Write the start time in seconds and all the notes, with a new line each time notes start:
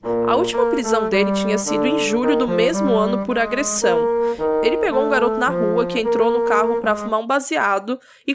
0.03 A#2
0.52 A#3
0.83 A3
1.11 G3
1.64 D3
2.21 D#3
2.47 F3
2.72 G3
3.27 G#3
3.80 A#3
4.38 D#3
4.89 A3
5.47 F3
6.03 A#3
6.82 G#3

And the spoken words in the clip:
A última prisão dele tinha sido em julho do mesmo ano por agressão. Ele pegou um garoto na rua que entrou no carro para fumar um baseado e